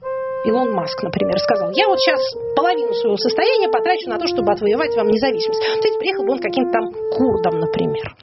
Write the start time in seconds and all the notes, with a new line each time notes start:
0.02 C5
1.17 D5
1.73 C5
2.32 A#4
3.17 A4
4.01 F4
4.63 A#4
5.20 A4
6.06 G4
6.34 F4
6.92 A4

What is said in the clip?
Илон Маск, например, сказал, я вот сейчас половину своего состояния потрачу на то, чтобы отвоевать вам независимость. То есть приехал бы он каким-то там курдом, например.